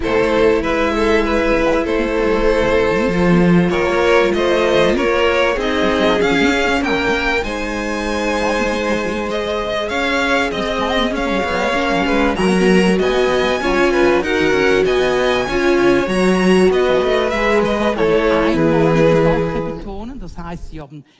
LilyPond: <<
  \new Staff \with { instrumentName = "violin" } { \time 4/4 \tempo 4 = 97 c''4 e''2 c''4~ | c''2 cis''4 dis''4 | cis''4 dis''4 f''4 g''4 | gis''2. dis''4 |
f''4 dis''4 f''2 | ais''4 gis''2 fis''4 | gis''2 ais''4 dis''4 | e''8 dis''8 cis''4 b'2 | }
  \new Staff \with { instrumentName = "violin" } { \time 4/4 a'4 b'8 a'8 b'4 a'4~ | a'2 ais'4 c''4 | ais'4 gis'2 ais'4 | c''1 |
cis''4 dis''4 cis''4. b'8 | ais'4 dis''4 cis''8 b'8 ais'4 | dis''4 cis''2 b'4~ | b'4 a'4 gis'2 | }
  \new Staff \with { instrumentName = "viola" } { \time 4/4 e'1~ | e'4 f'2.~ | f'4 dis'4 cis'2 | dis'2. gis'4~ |
gis'2. cis'4 | fis'2 f'4 fis'4~ | fis'4 f'4 fis'2 | gis'8 b'8 e'2. | }
  \new Staff \with { instrumentName = "cello" } { \time 4/4 a4 gis2 a4~ | a4 f4 ais4 a4 | ais4 c'4 cis'4 ais4 | gis1 |
cis'4 c'4 cis'8 b8 ais8 gis8 | fis4 b4 cis'4 dis'8 cis'8 | b4 cis'4 fis4 b8 a8 | gis4 a4 e2 | }
>>